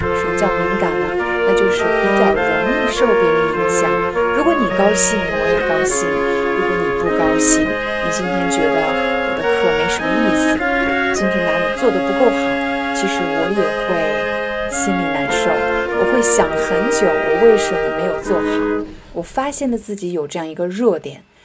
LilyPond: <<
  \new Staff \with { instrumentName = "trumpet" } { \time 4/4 \tempo 4 = 102 c''2 d''4 dis''4 | f''8 dis''8 cis''4 c''4 cis''4 | dis''2 cis''2 | dis''2 f''2 |
fis''4 gis''4 f''4 dis''4 | f''2. dis''4~ | dis''4 f''2 d''4 | dis''2. b'4 | }
  \new Staff \with { instrumentName = "clarinet" } { \time 4/4 a'2 ais'2 | c''4 ais'4 a'4 ais'8 cis''8~ | cis''4 c''4 gis'2~ | gis'4 c''4 cis''2~ |
cis''4 dis''4 cis''4 c''4 | cis''2. c''4~ | c''4 cis''4 c''4 ais'4~ | ais'2. gis'4 | }
  \new Staff \with { instrumentName = "cello" } { \time 4/4 f'2. g'4 | f'1 | ais'4 gis'8 fis'8 f'2 | dis'4 gis'2. |
ais'4 dis'4 f'8 fis'8 gis'4~ | gis'1~ | gis'2 f'2 | g'2. dis'4 | }
  \new Staff \with { instrumentName = "bassoon" } { \time 4/4 f2 ais4 a8 g8 | a4 ais4 f4 ais8 gis8 | fis4 gis4 cis2 | c'4 gis4 cis'4 c'4 |
ais4 c'4 cis'4 gis4 | cis'2. gis4~ | gis4 cis'4 a4 ais4 | dis2. gis4 | }
>>